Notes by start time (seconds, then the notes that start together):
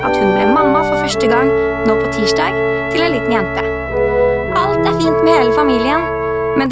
0.00 B3 D4 G4 G5
0.57 G3 D5 F#5
1.09 A3 C#4 A4 E5
3.89 G#3 B3 B4
4.46 F#3 E4 G#4
4.74 E3
5.02 A3 A4 C#5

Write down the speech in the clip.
at hun ble mamma for første gang nå på tirsdag til en liten jente. Alt er fint med hele familien, men